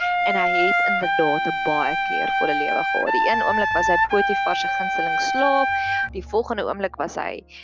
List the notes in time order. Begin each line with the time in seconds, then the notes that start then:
0.00 F5
1.02 G5
3.06 A5
4.09 G5